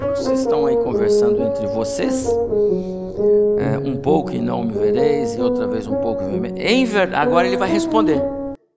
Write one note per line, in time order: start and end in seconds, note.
0.00 0.22 C#4
0.24 0.45 C4
0.45 0.90 A#3
0.92 1.37 G#3
1.37 2.01 C#4
2.01 2.23 C4
2.24 2.47 A#3
2.49 2.68 G#3
2.68 3.14 F#3
3.17 3.61 G#3
3.61 4.06 C#3
4.07 4.73 F#3
4.73 4.96 G#3
4.96 5.37 A#3
5.37 5.83 B3
5.89 6.31 C#4
6.31 7.21 F#3
7.21 7.67 B3
7.68 7.87 E4
7.87 8.10 D#4
8.13 8.55 C#4